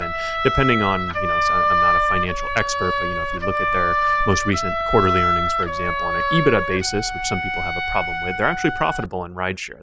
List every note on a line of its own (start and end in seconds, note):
0.00 1.13 E5
1.14 2.27 D5
2.27 3.40 C#5
3.41 4.52 D5
4.52 5.66 E5
5.66 6.79 C#5
6.80 9.06 F#5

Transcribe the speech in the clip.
And depending on, you know, so I'm not a financial expert, but you know, if you look at their most recent quarterly earnings, for example, on an EBITDA basis, which some people have a problem with, they're actually profitable in rideshare.